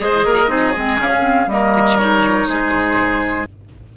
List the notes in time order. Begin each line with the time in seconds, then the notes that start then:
0.00 G#3 G#4 C5 D#5
0.25 A#3 A#4
0.47 C4 D#4 G#4
0.76 G#3 C4
0.96 C#4 F5
1.21 C4
1.46 G3 A#3 A#4 D#5
1.98 D#4 C#5
2.47 G#3 G#4 C5